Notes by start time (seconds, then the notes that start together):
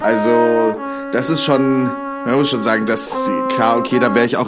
0.00 D#4
0.76 C#4
3.12 C4
3.89 C#4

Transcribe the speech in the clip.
Also das ist schon, man muss schon sagen, dass, klar, okay, da wäre ich auch